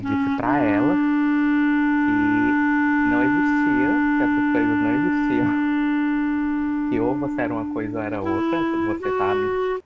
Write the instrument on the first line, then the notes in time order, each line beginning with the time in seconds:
clarinet
0.00 C#4
0.41 D4
8.21 E4
8.99 F#4